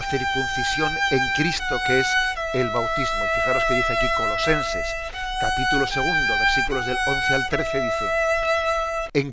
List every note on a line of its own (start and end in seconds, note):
0.00 1.58 G5
1.58 2.35 F#5
2.35 5.12 E5
5.12 5.90 F#5
5.90 6.69 G5
6.71 7.50 F#5
7.51 9.09 E5